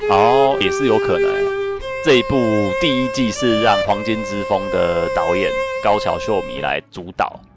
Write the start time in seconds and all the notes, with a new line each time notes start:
0.00 G#4
0.50 G4
1.81 C5
3.35 D5
3.88 C5